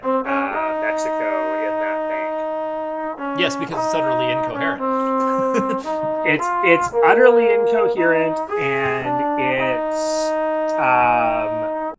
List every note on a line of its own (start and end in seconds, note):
0.03 0.24 C4
0.24 0.51 C#4
0.53 3.17 D#4
3.17 3.70 C#4
3.76 4.53 D#4
4.53 4.78 C#4
4.78 5.84 C4
5.84 6.37 D#4
6.39 6.91 F4
6.91 7.96 A#3
7.96 8.48 D#4
8.48 9.01 G#4
9.03 9.56 D4
9.59 11.94 D#4